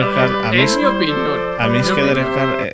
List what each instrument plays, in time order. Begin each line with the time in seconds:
0.00 bassoon G3, clarinet G4, oboe B4, flute D5
0.54 bassoon A3, clarinet E4, oboe C5, flute C5
0.80 bassoon G3
1.04 clarinet A4, flute D5
1.10 bassoon F3
1.59 bassoon G3, clarinet G4, oboe B4
2.12 bassoon C3, oboe C5, flute E5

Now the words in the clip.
Derek Carr. es, a mí es es, mi opinión. a mí es que Derek. Carr he